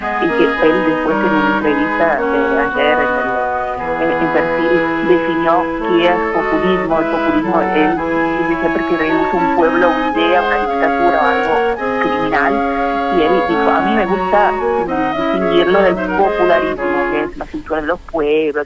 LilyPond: <<
  \new Staff \with { instrumentName = "flute" } { \time 4/4 \tempo 4 = 111 dis''2 cis''4 b'4 | cis''4 dis''2 b'4~ | b'2~ b'8. cis''4 dis''16~ | dis''8. e''4 fis''4 gis''4~ gis''16~ |
gis''8. a''4 gis''4. fis''8 f''16~ | f''8. fis''4 gis''4 f''4~ f''16~ | f''4 fis''4 ais''4 gis''8 fis''8 | e''4 dis''8 e''16 fis''16 dis''4 cis''4 | }
  \new Staff \with { instrumentName = "oboe" } { \time 4/4 gis'2 ais'4 gis'4 | fis'2. gis'4~ | gis'2~ gis'8. a'4~ a'16~ | a'8. b'4 a'4 gis'4 cis''16~ |
cis''4.~ cis''16 dis''4 c''4 cis''16~ | cis''4.~ cis''16 dis''4 cis''4~ cis''16~ | cis''2.~ cis''8 dis''8~ | dis''8 cis''4 c''16 ais'16 c''4 gis'4 | }
  \new Staff \with { instrumentName = "clarinet" } { \time 4/4 b8 cis'8 dis'2. | cis'4 b2.~ | b8. e'2. fis'16~ | fis'8. e'4. dis'8 e'4~ e'16~ |
e'8. fis'8 e'8 dis'4 gis'4~ gis'16~ | gis'8. ais'4 gis'2~ gis'16~ | gis'4 cis'4 fis'4. dis'8 | e'8 gis'8 a'8 dis'8 gis'8 fis'8 f'4 | }
  \new Staff \with { instrumentName = "bassoon" } { \time 4/4 gis8 ais8 b4 g4 gis4 | ais4 b4 b,4 e4~ | e2~ e8. a4 gis16~ | gis16 fis8 gis4 fis4 e4 e'16~ |
e'8. dis'8 cis'8 c'4 gis4 cis'16~ | cis'8. c'8 ais8 c'4 cis'4~ cis'16~ | cis'8 b8 a8 gis8 fis8 gis8 ais8 c'8 | cis'4 fis4 gis4 cis4 | }
>>